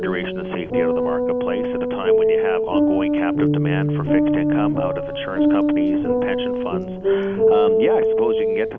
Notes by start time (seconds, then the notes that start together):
0.00 F#3
0.71 B3
2.03 A3
2.71 D4
3.35 D3
4.06 D4
4.74 C#4
5.35 D4
6.04 B3
6.70 F#3
7.02 G3
7.37 A3